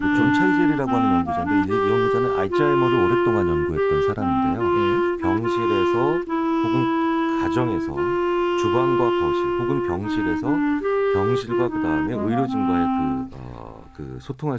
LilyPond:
\new Staff \with { instrumentName = "clarinet" } { \time 4/4 \tempo 4 = 144 d'2 c'4 ais8 d'8 | g'2 f'2~ | f'4 g'4 c'4 f'4~ | f'8 e'8 f'2 e'4~ |
e'2. f'4~ | f'1 | dis'4 d'4 g'4. f'8 | dis'4 gis8 ais8 c'2 | }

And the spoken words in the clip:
그존 네. 차이젤이라고 하는 연구자인데 이 연구자는 알츠하이머를 오랫동안 연구했던 사람인데요. 네. 병실에서 혹은 가정에서 주방과 거실 혹은 병실에서 병실과 그 다음에 의료진과의 그, 어, 그 소통할